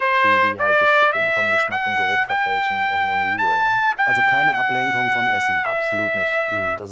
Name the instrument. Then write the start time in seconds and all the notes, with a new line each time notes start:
trumpet
0.00 C5
0.58 D5
1.12 E5
1.70 F#5
2.28 G5
3.38 A5
3.97 G5
4.53 F#5
5.64 E5